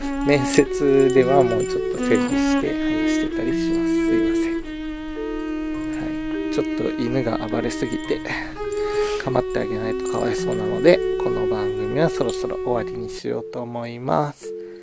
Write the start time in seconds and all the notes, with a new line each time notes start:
0.00 C#4
0.66 F#4
1.97 B3
2.29 C#4
2.64 D#4
3.30 E4
4.63 D#4
8.55 G#4
9.23 F#4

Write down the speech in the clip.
面接ではもうちょっと整理して話してたりします。すいません。はい。ちょっと犬が暴れすぎて構ってあげないとかわいそうなので、この番組はそろそろ終わりにしようと思います。